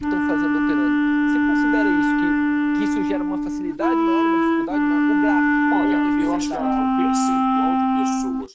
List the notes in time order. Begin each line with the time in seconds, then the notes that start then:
0.01 D4
3.78 E4
4.67 D4
6.57 C4